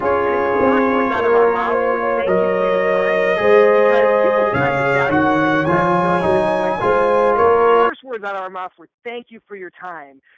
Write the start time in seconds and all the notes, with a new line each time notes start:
0.00 C#4 F4 G#4 C#5
0.59 C4
1.13 A#3 A#4
1.70 C5
2.00 C#5
2.26 F#3 A#4 D#5
3.36 G#3 G#4 C5
4.51 C#3 C#5 F5
5.08 D#3 F#4 F#5
5.65 F3 F4 G#5
6.21 F#3 D#4
6.80 G#3 F4 C5
7.36 A#3 A#4 C#5